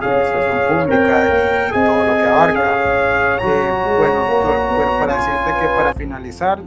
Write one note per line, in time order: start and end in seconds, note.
0.00 0.87 C#4
0.00 0.85 G#4
0.00 1.71 C#5
0.00 0.85 F5
0.87 1.29 C4
0.87 1.70 A#4
0.87 1.72 G5
1.29 1.72 A#3
1.70 2.55 C4
1.70 3.39 G#4
1.70 2.55 D#5
1.70 2.55 G#5
2.55 3.40 C#4
2.55 5.51 C#5
2.55 3.38 F5
3.38 3.84 F#3
3.38 5.08 F#4
3.38 5.07 A#5
3.84 4.26 G#3
4.28 4.68 A#3
4.68 5.09 B3
5.08 5.92 C#4
5.08 5.92 F4
5.08 5.92 G#5
5.52 5.92 B4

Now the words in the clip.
administración pública y todo lo que abarca. Bueno, pues para decirte que para finalizar